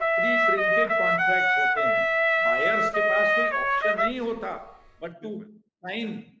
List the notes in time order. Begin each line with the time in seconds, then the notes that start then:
0.00 E5
0.56 D#5
0.89 E5
1.18 F#5
1.76 E5
2.93 D#5
3.51 C#5
3.81 D#5
3.97 E5